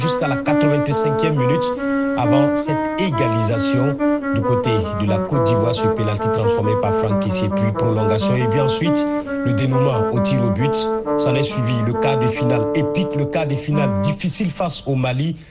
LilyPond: \new Staff \with { instrumentName = "bassoon" } { \time 4/4 \tempo 4 = 136 b8 cis'8 d'4 a4 b4 | cis'4 d'4 dis'4 e'4 | cis'4 d'8 cis'8 b8 a8 gis8 fis8 | e4 a8 gis8 a8 ais8 b8 a8 |
g8 fis8 g8 e8 a8 g8 a4 | d'4 cis'4 b8 a8 g4 | a4 d4 gis4 a4 | d2. g4 | }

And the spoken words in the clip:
jusqu'à la 85e minute avant cette égalisation du côté de la Côte d'Ivoire sur pénalty transformé par Franck Kessier, puis prolongation. Et bien ensuite, le dénouement au tir au but. S'en est suivi le quart de finale épique, le quart de finale difficile face au Mali.